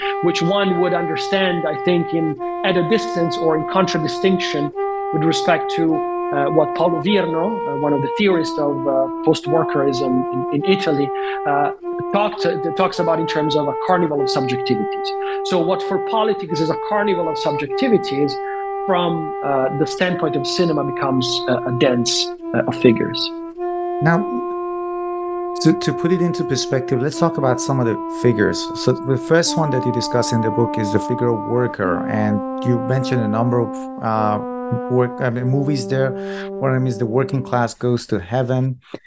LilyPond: \new Staff \with { instrumentName = "saxophone" } { \time 4/4 \tempo 4 = 51 g'2 f'2 | g'4 f'4 ais'4 e'4 | f'4 g'4 f'8 g'8 a'4 | g'2 a'4 g'4~ |
g'4 f'2 e'4 | f'2. e'4~ | e'4 d'2 c'4~ | c'4 b4 g2 | }